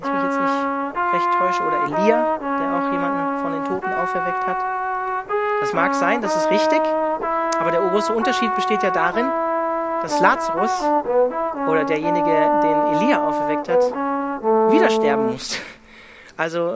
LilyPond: \new Staff \with { instrumentName = "trombone" } { \time 4/4 \tempo 4 = 125 cis'2 f'2 | dis'4 cis'2. | fis'2. gis'4 | cis'4 dis'2 e'4~ |
e'4 fis'2 e'4~ | e'4 d'8 e'8 fis'8 d'8 b8 e'8 | cis'4 d'2.~ | d'8 b8 cis'4 a2 | }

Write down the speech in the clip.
ich mich jetzt nicht recht täusche, oder Elia, der auch jemanden von den Toten auferweckt hat. Das mag sein, das ist richtig, aber der große Unterschied besteht ja darin, dass Lazarus oder derjenige, den Elia auferweckt hat, wieder sterben muss. Also